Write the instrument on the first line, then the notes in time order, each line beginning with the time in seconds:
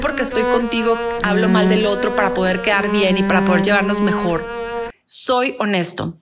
cello
0.01 C#4
0.31 B3
0.61 A#3
1.23 F#3
1.80 B3
2.49 A#3
2.76 G#3
3.06 G3
3.69 G#3
4.30 A#3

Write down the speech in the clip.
porque estoy contigo hablo mal del otro para poder quedar bien y para poder llevarnos mejor. Soy honesto.